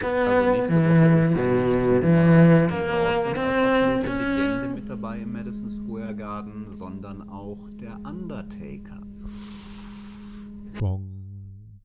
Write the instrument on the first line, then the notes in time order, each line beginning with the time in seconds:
cello
0.02 B3
0.68 E3
1.35 B2
2.02 E3
2.69 A#3
3.35 C4
4.06 C#4
4.73 G#3